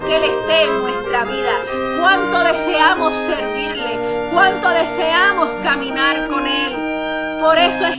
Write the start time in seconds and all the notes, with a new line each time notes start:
0.00 C4 D#4 G4 C5
0.22 A#3
0.42 G#3 G#4
0.62 E4
0.83 F4
1.03 G3 G4 A#4
1.23 G#3 G#4 C5 F5
1.44 A#3
1.66 C4 G4 D#5
2.07 D4 F4 A#4 F5
2.52 D#4 G5
2.74 D4
2.93 C4 D#4 G#4 G#5
3.34 G#3 D#5 G5
3.75 A#3 D4 A#4 F5
5.87 D#4 G5
6.26 D4 F4 G#5
6.70 D#4 G5
7.56 C4 C5 G#5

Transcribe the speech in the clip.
que Él esté en nuestra vida, cuánto deseamos servirle, cuánto deseamos caminar con Él. Por eso es